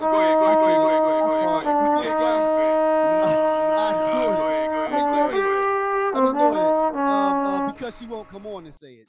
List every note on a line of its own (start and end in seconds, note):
0.00 1.63 D#4
1.63 2.04 D4
2.04 4.90 D#4
4.90 5.31 D4
5.32 6.13 G4
6.13 6.33 C4
6.33 6.52 D4
6.52 6.93 D#4
6.93 7.74 C#4